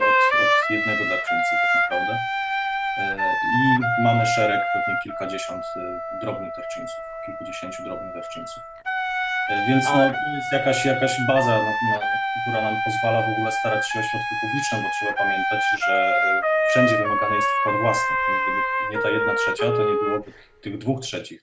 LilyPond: \new Staff \with { instrumentName = "trumpet" } { \time 4/4 \tempo 4 = 95 c''8 d''8 e''4 f''4 g''4~ | g''4 a''4 f''2 | e''1~ | e''2 fis''4 g''4 |
fis''2 a''4 g''4~ | g''2 gis''2 | g''4 f''4 dis''4 cis''4 | c''2 ais'4 gis'4 | }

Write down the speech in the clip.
od, od jednego darczyńcy tak naprawdę. E, I mamy szereg, pewnie kilkadziesiąt y, drobnych darczyńców, kilkudziesięciu drobnych darczyńców. Więc no, to jest jakaś, jakaś baza, na, na, która nam pozwala w ogóle starać się o środki publiczne, bo trzeba pamiętać, że e, wszędzie wymagany jest wkład własny. Więc gdyby nie ta jedna trzecia, to nie byłoby tych dwóch trzecich,